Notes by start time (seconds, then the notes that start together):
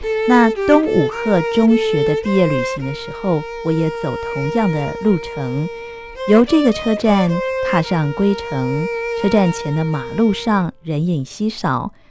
0.02 A4
0.55 G4
0.85 A4
1.11 A#4
1.67 A4
2.23 C5
2.80 A#4
6.15 C5
6.46 D5
6.71 D#5
7.05 D5
7.28 C5
7.82 A#4